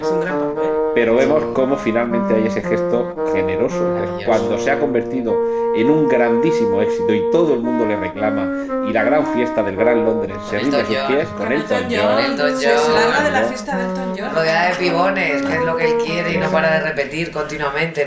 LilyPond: \new Staff \with { instrumentName = "bassoon" } { \time 4/4 \tempo 4 = 114 dis8 d8 dis4 ais,4 gis4 | g4 f4 dis4 f4 | ais,2 ais2~ | ais2~ ais8 dis'4 cis'8~ |
cis'8 c'8 cis'8 dis'4 dis4 gis8~ | gis2. cis'8 c'8 | ais4 gis4 fis4 gis4 | cis4 cis'8 b8 ais8 gis8 fis4 | }